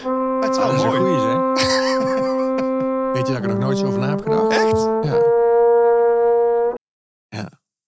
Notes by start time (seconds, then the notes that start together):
0.00 C4
3.38 G3
4.22 A3
5.07 A#3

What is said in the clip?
Maar het is wel Ah, dat is mooi. een goeie, zeg. Weet je dat ik er nog nooit zo over na heb gedacht? Echt? Ja. Ja.